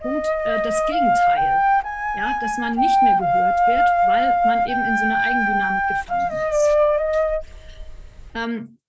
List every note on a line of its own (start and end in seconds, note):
0.00 0.91 D#5
0.91 1.36 F5
1.36 1.82 G5
1.83 2.74 G#5
2.76 3.20 G5
3.20 4.67 F5
4.67 6.04 G5
6.08 6.29 F5
6.29 6.51 D#5
6.51 6.97 D5
6.97 7.43 D#5